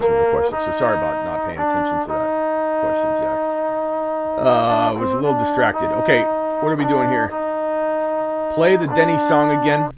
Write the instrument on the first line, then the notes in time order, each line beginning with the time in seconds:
trombone
0.00 A#3
0.51 D#4
1.57 D4
2.08 D#4
4.67 D4
4.98 C4
5.23 D4
5.72 D#4
6.82 D4
7.30 D#4
8.90 D4